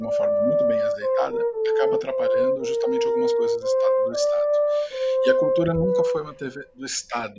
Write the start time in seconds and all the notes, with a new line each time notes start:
0.00 D5
1.01 C5
1.29 A#4
1.53 A4
2.08 C5
2.59 A#4
3.61 C5
4.11 D5
4.91 C5
5.70 B4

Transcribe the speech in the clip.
uma forma muito bem azeitada, acaba atrapalhando justamente algumas coisas do Estado. Do Estado. E a cultura nunca foi uma TV do Estado,